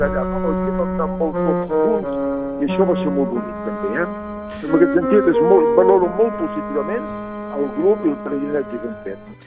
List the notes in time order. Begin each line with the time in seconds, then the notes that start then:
0.01 F#3
1.32 F3
1.68 D#3
2.00 C#3
2.66 F#3
3.32 G#3
4.64 C#4
4.99 C4
5.31 A#3
6.01 G#3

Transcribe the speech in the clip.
allà. No, no, aquí vam anar molt tots junts i això va ser molt bonic, també. Eh? En aquest sentit, és molt, valoro molt positivament el grup i el peregrinatge que hem fet.